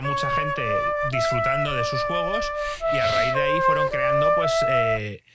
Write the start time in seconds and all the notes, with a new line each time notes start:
0.03 C#5
0.56 D5
1.12 E5
1.66 D5
2.80 E5
3.34 C5
3.90 D5
4.42 E5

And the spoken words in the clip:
mucha gente disfrutando de sus juegos y a raíz de ahí fueron creando pues eh,